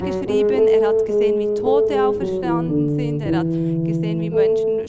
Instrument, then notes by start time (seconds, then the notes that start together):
tuba
0.00 F#3
0.27 G#3
0.56 A3
1.07 G#3
1.64 A3
1.88 G#3
2.20 F#3
2.43 E3
2.68 D3
3.25 E3
4.31 A3